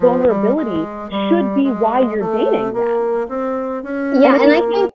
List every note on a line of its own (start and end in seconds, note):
0.00 0.26 F3
0.28 0.55 G3
0.56 1.10 G#3
1.10 1.62 G3
1.62 2.17 G#3
2.19 2.73 A3
2.73 3.27 A#3
3.28 3.83 C4
3.83 4.35 C#4
4.35 4.89 A#3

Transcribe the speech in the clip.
vulnerability should be why you're dating them. Yeah, if and I think